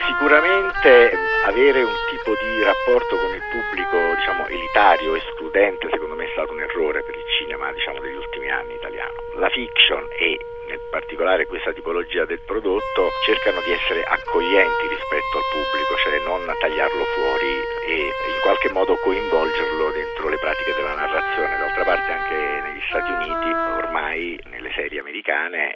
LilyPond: \new Staff \with { instrumentName = "oboe" } { \time 4/4 \tempo 4 = 80 f'4 g'8 a'8 ais'4 c''4 | ais'8 gis'8 g'4 c''4 ais'4~ | ais'1~ | ais'1~ |
ais'4 c''2 ais'4 | c''2 ais'2 | c''4 ais'2 c''4 | g'2~ g'8 f'8 e'4 | }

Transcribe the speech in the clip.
Sicuramente avere un tipo di rapporto con il pubblico diciamo elitario, escludente, secondo me è stato un errore per il cinema diciamo, degli ultimi anni italiano. La fiction e nel particolare questa tipologia del prodotto, cercano di essere accoglienti rispetto al pubblico, cioè non tagliarlo fuori e in qualche modo coinvolgerlo dentro le pratiche della narrazione. D'altra parte anche negli Stati Uniti, ormai nelle serie americane,